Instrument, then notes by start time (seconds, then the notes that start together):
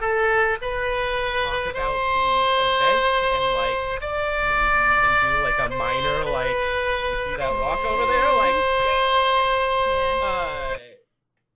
oboe
0.00 A4
0.61 B4
1.73 C5
4.00 D5
5.70 C5
6.25 B4
7.39 C5